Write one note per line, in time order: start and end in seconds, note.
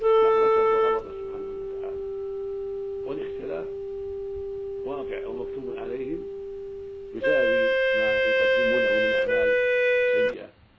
0.00 1.01 A4
1.01 7.21 G4
7.21 9.27 C5
9.27 10.30 B4